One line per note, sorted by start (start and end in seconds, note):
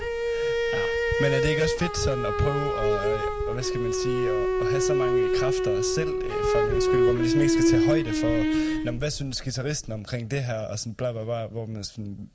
0.00 1.79 A#4
1.80 3.59 G#4
3.61 6.29 F#4
6.29 6.71 G#4
6.71 7.16 F#4
7.17 8.04 E4
8.04 8.94 D#4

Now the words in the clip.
Ja. Men er det ikke også fedt sådan at prøve at, øh, og hvad skal man sige, at, at have så mange kræfter selv øh, for en gang skyld, hvor man ligesom ikke skal tage højde for, når, hvad synes guitaristen omkring det her, og sådan bla bla bla, hvor man sådan